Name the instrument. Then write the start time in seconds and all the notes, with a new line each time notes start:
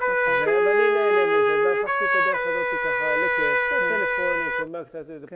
trumpet
0.00 B4
0.46 G#4
1.86 C#5
2.33 B4